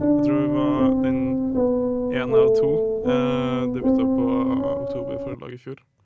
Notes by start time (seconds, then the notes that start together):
0.00 D4
0.78 C4
1.55 B3
2.29 A3
3.03 B3
3.83 C4
4.57 C#4